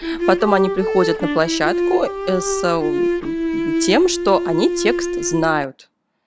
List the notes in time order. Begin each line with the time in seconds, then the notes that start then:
0.01 E4
0.19 F4
0.39 G4
0.79 A4
1.19 D4
1.42 E4
1.62 F4
2.04 G4
2.80 F4
3.23 E4
4.00 F4